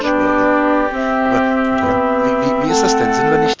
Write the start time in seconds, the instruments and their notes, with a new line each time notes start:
0.00 bassoon B3, clarinet D4, oboe G4, flute D5
0.91 clarinet C4, bassoon C4, flute E5
1.80 bassoon B3
2.67 bassoon A3, oboe A4, flute F#5